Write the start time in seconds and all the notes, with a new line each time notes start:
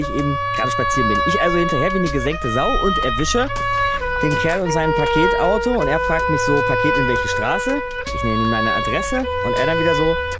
0.00 C#5
2.31 D#5
3.48 C#5
4.00 B4
4.64 A#4
5.78 B4
8.05 C#5
9.23 B4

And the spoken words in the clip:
ich eben gerade spazieren bin. Ich also hinterher wie eine gesenkte Sau und erwische den Kerl und sein Paketauto und er fragt mich so, Paket in welche Straße? Ich nenne ihm meine Adresse und er dann wieder so,